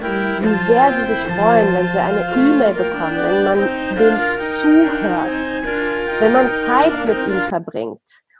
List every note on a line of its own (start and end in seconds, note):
0.00 0.42 G3
0.00 0.43 E4
0.00 0.42 A#4
0.00 0.42 G5
0.42 0.83 F3
0.42 1.07 F4
0.42 2.71 C5
0.42 0.86 A5
0.83 1.24 C4
0.83 1.27 G5
1.07 1.28 E4
1.27 2.31 F3
1.27 2.92 F4
1.27 2.08 A5
2.08 2.71 F5
2.35 2.72 A3
2.72 3.12 A#3
2.72 3.14 A#4
2.72 3.95 G5
2.92 3.54 D4
3.12 3.53 B3
3.12 3.57 D5
3.55 3.95 C4
3.55 3.97 D#4
3.55 4.18 C5
3.95 4.37 D4
3.95 4.38 F4
3.95 4.37 F5
4.18 5.22 A#4
4.37 4.80 D#4
4.37 5.63 D#4
4.37 5.20 G5
4.82 5.23 D4
5.23 5.65 C4
5.23 5.64 C5
5.23 6.05 G#5
5.64 6.07 D4
5.64 6.48 F4
5.64 7.50 A#4
6.05 6.89 D#4
6.05 6.88 G5
6.49 6.87 D#4
6.87 7.10 A#3
6.87 7.08 D4
6.87 7.08 F5
7.08 7.28 C4
7.08 7.29 D#4
7.08 7.28 G5
7.28 7.49 D4
7.28 7.50 F4
7.28 7.50 F5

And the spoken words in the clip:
wie sehr sie sich freuen, wenn sie eine E-Mail bekommen, wenn man denen zuhört, wenn man Zeit mit ihnen verbringt,